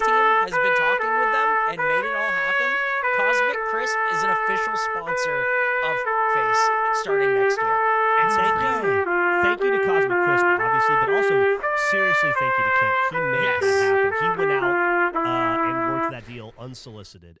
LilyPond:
\new Staff \with { instrumentName = "trumpet" } { \time 4/4 \tempo 4 = 119 a'4 b'4 a'4. b'8 | cis''2 b'4 a'4~ | a'2 b'2 | a'2 g'4 a'4~ |
a'4. g'8 f'4 g'4 | f'4 a'4 g'4 d''4~ | d''8 c''4. b'4 g'4 | a'8 g'8 f'4 e'2 | }